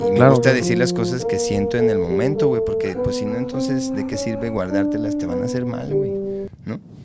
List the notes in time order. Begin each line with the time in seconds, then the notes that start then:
0.00 A#3
0.59 F3
1.19 A#3
1.76 A3
2.08 G3
2.34 A3
2.94 B3
3.52 C4
4.11 C#4
4.69 D4
5.28 B3
5.89 G3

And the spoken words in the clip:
y me claro, gusta claro. decir las cosas que siento en el momento, güey, porque pues si no, entonces, ¿de qué sirve guardártelas? Te van a hacer mal, güey, ¿no?